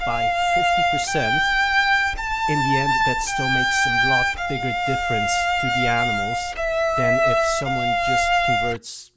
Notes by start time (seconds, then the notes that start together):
0.00 F5
1.06 G5
2.17 A5
3.26 G5
4.37 F5
6.57 E5
7.65 F5